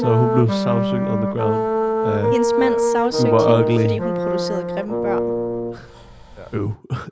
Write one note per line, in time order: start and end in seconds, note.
0.00 0.44 A3
0.47 1.35 G3
1.36 2.20 A3
2.20 3.08 A#3
3.11 3.97 D#3
3.97 4.86 F3
4.87 5.75 A#2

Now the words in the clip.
Så hun blev sagsøgt on the ground. Uh, Hendes mand Ja. Du var hende, ugly. fordi hun producerede grimme børn. øv.